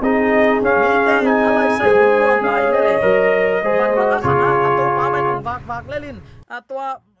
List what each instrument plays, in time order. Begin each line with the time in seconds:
0.00 tuba C4, trombone D#4, horn G#4, trumpet D#5
0.61 tuba C#4, trombone C#4, trumpet F5
1.20 tuba C4, trombone D#4, trumpet G#5
1.80 tuba G#3, trombone G#4, horn C5
2.40 tuba C#4, horn C#5, trumpet F5
2.71 trumpet D#5
3.01 tuba F#3, trombone A#4
3.62 tuba G#3, trombone G#4, horn C5
3.96 trombone F#4
4.20 tuba C#3, trombone F4, horn G#4, trumpet C#5